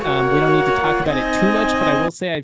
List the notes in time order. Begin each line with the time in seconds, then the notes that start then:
0.00 A#3 F#4 C#5 F#5
0.81 F4
1.05 C4 D#4 D#5 G#5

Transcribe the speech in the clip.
Um, we don't need to talk about it too much, but I will say I